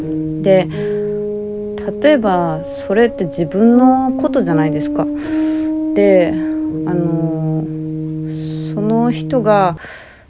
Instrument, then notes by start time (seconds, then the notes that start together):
tuba
0.00 D#3
0.72 G#3
2.23 C#4
3.73 C4
4.47 D4
5.24 D#4
6.70 D#3